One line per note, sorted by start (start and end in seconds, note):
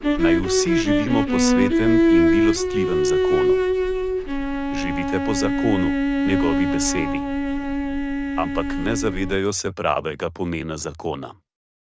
0.03 0.19 D4
0.19 0.40 E4
0.44 0.65 F#4
0.65 0.85 E4
0.85 1.06 D4
1.08 1.27 C#4
1.27 1.70 B3
1.70 2.55 E4
2.55 4.25 F#4
4.26 9.36 C#4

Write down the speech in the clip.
naj vsi živimo po svetem in milostljivem zakonu. Živite po zakonu, njegovi besedi. Ampak ne zavedajo se pravega pomena zakona.